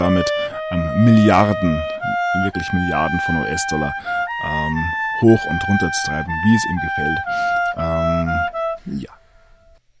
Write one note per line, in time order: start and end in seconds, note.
0.00 0.50 D5
0.50 2.00 D#5
2.00 2.50 F5
2.52 4.02 G5
4.04 4.26 F5
4.26 4.73 A#5
4.73 5.23 A5
5.26 6.26 G5
6.26 6.75 A5
6.75 7.24 G5
7.24 7.74 F5
7.75 8.25 E5
8.25 8.50 F5
8.52 8.77 E5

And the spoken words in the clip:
damit ähm, Milliarden, wirklich Milliarden von US-Dollar ähm, hoch und runter zu treiben, wie es ihm gefällt. Ähm, ja.